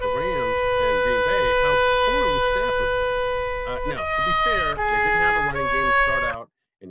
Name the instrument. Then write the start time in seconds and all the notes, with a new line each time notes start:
oboe
0.00 B4
3.96 D#5
4.77 G#4
5.54 C#5